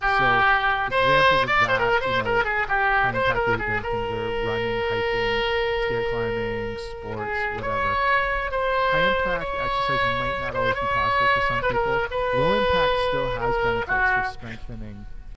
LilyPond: \new Staff \with { instrumentName = "oboe" } { \time 4/4 \tempo 4 = 134 g'2 c''4~ c''16 d''8 c''16 | ais'8 c''8 ais'8 gis'8 g'4 c''8 ais'8 | gis'8 ais'2.~ ais'8~ | ais'1 |
gis'4 cis''2 c''4~ | c''4 cis''2~ cis''8 c''8 | cis''2 b'16 ais'8. b'4~ | b'2 ais'4 fis'4 | }